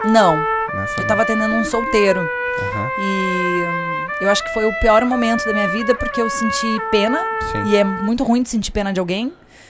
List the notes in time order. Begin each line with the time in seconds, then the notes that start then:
0.00 A4
0.67 D5
1.72 C5
2.06 B4
2.71 C5
4.08 D5
4.40 E5
5.11 D5
5.79 C#5
5.98 D5
6.11 C#5
6.77 A4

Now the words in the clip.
Não, nessa eu tava atendendo um solteiro. Aham, E hum, eu acho que foi o pior momento da minha vida porque eu senti pena. Sim. E é muito ruim de sentir pena de alguém.